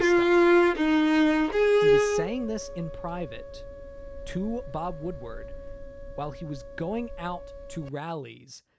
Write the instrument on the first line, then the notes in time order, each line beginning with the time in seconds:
violin
0.00 F4
0.76 D#4
1.52 G#4
2.26 C#5